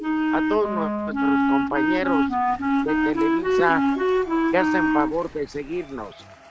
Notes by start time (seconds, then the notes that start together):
0.00 D#4
0.58 G#3
1.12 C#4
1.70 D#4
2.00 C#4
2.28 B3
2.58 C#4
2.84 D#4
3.13 E4
3.41 F#4
3.68 C#4
3.96 F#4
4.26 E4
4.54 D#4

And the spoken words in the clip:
a todos nuestros compañeros de Televisa que hacen favor de seguirnos.